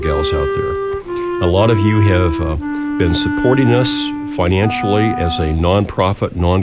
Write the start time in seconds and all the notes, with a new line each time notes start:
0.00 G4
1.04 F4
1.53 E4
2.57 D4
4.58 B3